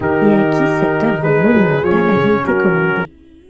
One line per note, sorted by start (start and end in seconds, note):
0.00 1.21 D#3
0.00 1.83 D#4
0.00 1.22 G4
0.00 1.23 A#4
1.21 1.52 G#3
1.21 2.44 G#4
1.21 1.84 B4
1.53 1.82 F#3
1.82 2.13 F3
1.82 3.05 C#4
1.82 2.45 C#5
2.15 2.44 C#3
2.44 3.05 F#3
2.44 3.05 F#4
2.44 3.05 A#4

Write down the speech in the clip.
et à qui cette œuvre monumentale avait été commandée